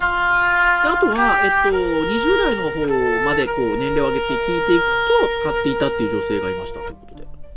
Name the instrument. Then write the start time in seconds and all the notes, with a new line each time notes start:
oboe
0.00 F4
1.15 G4
1.72 A#4
2.88 A4
3.46 A#4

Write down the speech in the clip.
であとは、えっと、20代の方までこう年齢を上げて聞いていくと使っていたっていう女性がいましたということで。